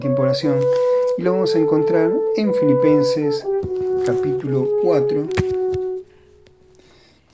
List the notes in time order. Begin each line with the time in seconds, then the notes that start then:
0.00 C#5
0.41 B4
1.22 A4
2.43 B4
3.20 A4
3.43 G4
3.63 F#4
4.44 G#4
5.24 F#4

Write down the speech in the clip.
tiempo de oración, y lo vamos a encontrar en Filipenses capítulo 4,